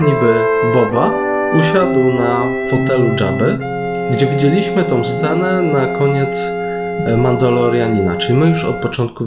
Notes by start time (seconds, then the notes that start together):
0.00 A3 E4 A4 C5
0.88 B3 D4 G4 D5
1.79 C4 E5
2.73 C3
3.56 F3 G#4 F5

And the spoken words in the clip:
niby Boba usiadł na fotelu Jabby, gdzie widzieliśmy tą scenę na koniec e, Mandalorianina, czyli my już od początku